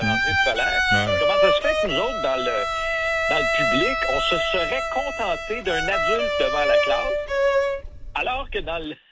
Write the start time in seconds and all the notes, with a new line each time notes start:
0.00 G5
0.55 F#5
1.06 D5
1.61 D#5
1.89 E5
5.64 F#5
5.91 E5
6.18 D5
7.28 C#5